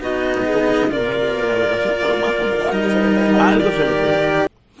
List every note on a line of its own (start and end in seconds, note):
0.00 0.90 B3
0.00 0.89 D#4
0.00 0.44 F#4
0.00 0.92 D#5
0.44 0.89 G#4
0.89 2.70 A#3
0.89 2.68 F4
0.89 4.47 A#4
0.89 2.71 D5
2.70 3.60 G3
2.70 3.60 D#4
2.70 3.58 D#5
3.58 4.47 D#3
3.58 4.47 G4
3.58 4.47 D5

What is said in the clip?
tampoco soy un genio de navegación, pero más o menos. Pero algo se le pega a uno. Algo se le pega a uno.